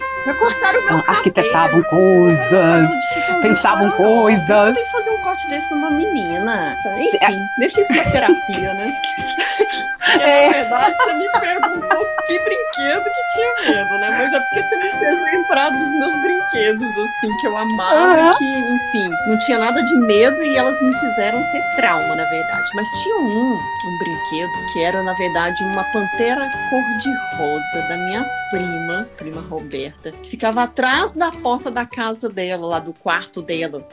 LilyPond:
\new Staff \with { instrumentName = "trumpet" } { \time 4/4 \tempo 4 = 66 c''4. d''8 dis''4 f''4 | g''1~ | g''8 f''8 g''2 f''4~ | f''4 dis''4 f''4 g''4~ |
g''2~ g''8 gis''8 ais''4 | gis''4 f''4 dis''4 f''4~ | f''4 ais''2. | gis''4.~ gis''16 fis''2~ fis''16 | }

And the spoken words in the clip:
Já cortaram o meu Ah, cabelo. arquitetavam coisas, pensavam coisas. Você vem fazer um corte desse numa menina. Enfim, deixa isso pra terapia, né? Porque, É. na verdade, você me perguntou que brinquedo que tinha medo, né? Mas é porque você me fez lembrar dos meus brinquedos, assim, que eu amava e que, enfim, não tinha nada de medo e elas me fizeram ter trauma, na verdade. Mas tinha um, um brinquedo que era, na verdade, uma pantera cor-de-rosa da minha prima, prima Roberta, que ficava atrás da porta da casa dela, lá do quarto dela.